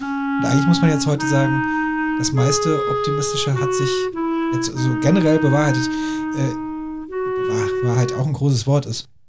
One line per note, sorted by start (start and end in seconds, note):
0.00 1.16 C#4
1.16 2.33 D#4
2.33 3.51 G#4
3.52 4.11 F#4
4.12 4.71 E4
4.73 7.08 D#4
7.08 8.25 F#4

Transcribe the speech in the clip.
Und eigentlich muss man jetzt heute sagen, das meiste Optimistische hat sich jetzt so generell bewahrheitet. Äh, war, war halt auch ein großes Wort ist.